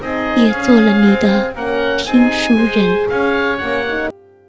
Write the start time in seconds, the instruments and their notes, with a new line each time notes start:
0.00 double bass C4, horn D#4, oboe G#4 D#5
0.48 double bass C#4, horn C#4, oboe F5
1.04 double bass C4, horn C4
1.54 double bass A#3, horn C#4, oboe A#4 F#5
2.05 double bass C4, horn D#4, oboe G#4 G#5
2.55 double bass G#3, horn G#4, oboe C5
3.08 double bass C#4, oboe C#5 F5
3.57 double bass A#3, horn C#4, oboe F#5
3.89 horn D#4